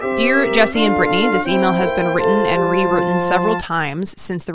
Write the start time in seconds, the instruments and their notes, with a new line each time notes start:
0.00 tuba C4, trombone G4, horn C5, trumpet E5
0.34 horn A#4
0.73 tuba D4, trombone F4, horn A4, trumpet F5
1.43 tuba C4, trombone E4, horn C5, trumpet G5
1.81 tuba A#3
2.17 tuba A3, trombone F4, trumpet A5
2.53 tuba G3
2.90 tuba F3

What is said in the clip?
Dear Jesse and Brittany, this email has been written and rewritten several times since the